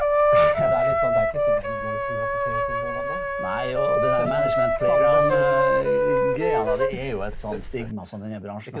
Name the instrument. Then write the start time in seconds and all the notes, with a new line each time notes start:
flute
0.00 D5
0.54 E5
1.33 D5
1.62 C#5
3.74 D5
4.25 E5
4.79 D5
5.29 C5
5.83 B4
6.39 A4
6.64 B4
6.78 C5